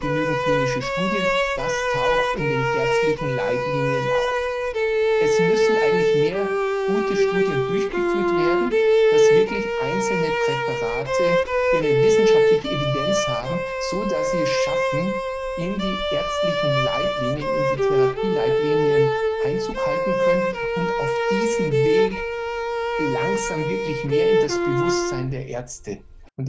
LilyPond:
\new Staff \with { instrumentName = "violin" } { \time 4/4 \tempo 4 = 76 b'4 cis''4 b'4 ais'4 | b'2 a'2 | g'2 f'4 a'4 | ais'2 c''8 b'8 a'4 |
d''4 c''2. | d''2 c''8 g'8 a'4~ | a'4 c''4 ais'4. a'8 | ais'2~ ais'8 a'8 f'4 | }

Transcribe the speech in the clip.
genügend klinische Studien. Das taucht in den ärztlichen Leitlinien auf. Es müssen eigentlich mehr gute Studien durchgeführt werden, dass wirklich einzelne Präparate ihre wissenschaftliche Evidenz haben, so dass sie es schaffen, in die ärztlichen Leitlinien, in die Therapieleitlinien Einzug halten können und auf diesen Weg langsam wirklich mehr in das Bewusstsein der Ärzte und